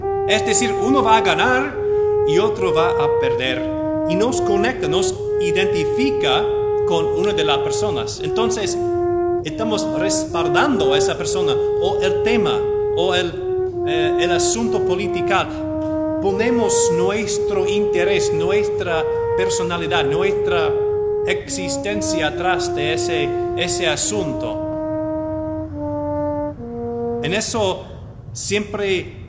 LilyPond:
\new Staff \with { instrumentName = "horn" } { \time 4/4 \tempo 4 = 70 g'2 gis'4 ais'4 | dis'4 f'8 fis'8 gis'2~ | gis'4. fis'8 f'4 dis'4 | f'8 g'8 gis'2~ gis'8 fis'8 |
f'4 fis'8 f'8 dis'4 ais'4 | gis'2 ais'4 gis'4~ | gis'4 cis'8 dis'8 f'2 | dis'2 d'4 ais4 | }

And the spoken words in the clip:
Es decir, uno va a ganar y otro va a perder. Y nos conecta, nos identifica con una de las personas. Entonces, estamos respaldando a esa persona o el tema o el, eh, el asunto político. Ponemos nuestro interés, nuestra personalidad, nuestra existencia atrás de ese, ese asunto. En eso siempre